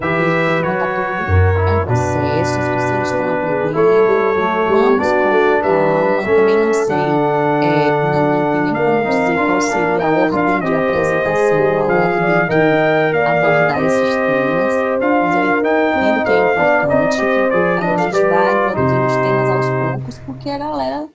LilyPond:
<<
  \new Staff \with { instrumentName = "trumpet" } { \time 4/4 \tempo 4 = 96 e''4 cis''2 b'4~ | b'2 cis''2 | d''4 e''2 fis''4~ | fis''2 f''2 |
g''8 f''8 dis''2 f''4 | g''4 f''4 dis''2 | f''4 g''4 f''4 dis''4 | d''8 dis''16 f''16 d''4 c''2 | }
  \new Staff \with { instrumentName = "horn" } { \time 4/4 b'2 ais'4 fis'4~ | fis'4. gis'8 a'4. g'8 | fis'4 b'4 a'2~ | a'2 ais'2~ |
ais'4 c''2~ c''8 d''8 | dis''4 d''4 c''2~ | c''8 ais'4 dis''8 c''8 d''4 c''8~ | c''8 b'16 a'16 b'4 g'2 | }
  \new Staff \with { instrumentName = "trombone" } { \time 4/4 g'4 fis'4. e'8 d'4~ | d'2 e'4 a4 | d'2 cis'4 d'4~ | d'2~ d'8 dis'8 f'8 d'8 |
dis'8 f'8 g'4 gis'2 | ais'4. gis'8 g'2 | f'4 dis'4. d'8 dis'8 g'8 | gis'8 d'8 g'8 f'8 dis'2 | }
  \new Staff \with { instrumentName = "tuba" } { \time 4/4 e4 fis4 fis,4 b,4~ | b,4 b4 a8 g8 fis8 g8 | b8 a8 g4 a4 d4~ | d4 d'4 ais8 c'8 d'8 ais8 |
dis'8 d'8 c'8 ais8 gis8 g8 f4 | dis4 ais4 c'2 | d'4 dis'8 c'8 a8 b8 c'4 | f4 g4 c2 | }
>>